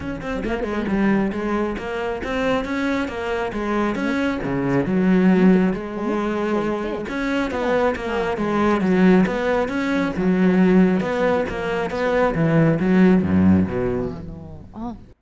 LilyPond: \new Staff \with { instrumentName = "cello" } { \time 4/4 \tempo 4 = 136 cis'8 c'8 ais8 gis8 g4 gis4 | ais4 c'4 cis'4 ais4 | gis4 cis'4 cis4 fis4~ | fis4 gis2. |
cis'4 b4 ais4 gis4 | fis4 b4 cis'4 fis4~ | fis4 b4 ais4 b4 | e4 fis4 fis,4 b,4 | }